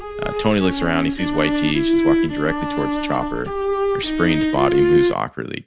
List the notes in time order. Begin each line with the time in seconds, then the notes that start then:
0.00 G#4
0.58 C#4
1.17 D4
1.74 E4
2.29 D4
3.45 G4
4.03 D#4
4.56 F4